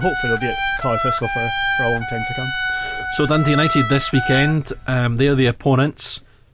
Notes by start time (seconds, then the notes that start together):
0.00 F#5
0.39 G5
0.80 E5
1.22 G5
2.00 F#5
3.32 E5
4.13 F#5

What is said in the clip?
hopefully they'll be at Caley Thistle for, for a long time to come. So Dundee United this weekend, um, they're the opponents.